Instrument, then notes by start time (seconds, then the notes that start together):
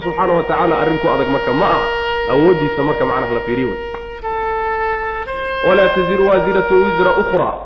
oboe
0.00 A#4
4.22 A4
5.26 C5
6.33 A#4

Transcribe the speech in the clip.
subxaana wa tacaala arrin ku adag marka ma aha awooddiisa marka macnaha la fiiriyo wey walaa taziru waasiratun wisra ukra